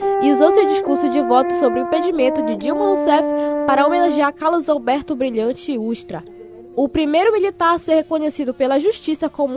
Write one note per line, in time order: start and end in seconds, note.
0.00 0.85 G4
0.85 2.13 F4
2.15 2.58 D#4
2.58 4.29 D4
4.29 9.43 F4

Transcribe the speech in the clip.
e usou seu discurso de voto sobre o impedimento de Dilma Rousseff para homenagear Carlos Alberto Brilhante Ustra, o primeiro militar a ser reconhecido pela justiça como